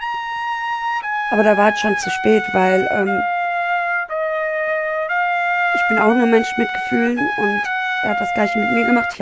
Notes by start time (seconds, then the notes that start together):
0.00 A#5
1.02 G#5
2.02 F#5
3.06 F5
4.09 D#5
5.08 F5
6.08 F#5
7.16 G#5
7.65 F#5
8.10 F5